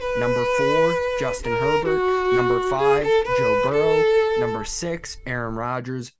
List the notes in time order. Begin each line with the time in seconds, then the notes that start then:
0.00 B4
1.44 A#4
1.85 F#4
2.78 G#4
3.03 A4
3.25 B4
3.73 A4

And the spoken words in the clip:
Number four, Justin Herbert. Number five, Joe Burrow. Number six, Aaron Rodgers.